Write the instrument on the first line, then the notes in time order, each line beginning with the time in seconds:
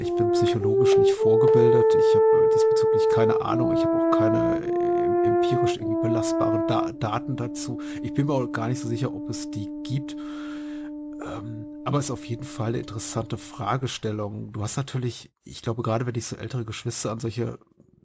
horn
0.00 F4
0.60 G4
1.16 A4
3.46 E4
4.61 F4
5.80 E4
6.93 D4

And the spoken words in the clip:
Ich bin psychologisch nicht vorgebildet. Ich habe äh, diesbezüglich keine Ahnung. Ich habe auch keine äh, empirisch irgendwie belastbaren da Daten dazu. Ich bin mir auch gar nicht so sicher, ob es die gibt. Ähm, aber es ist auf jeden Fall eine interessante Fragestellung. Du hast natürlich, ich glaube, gerade wenn dich so ältere Geschwister an solche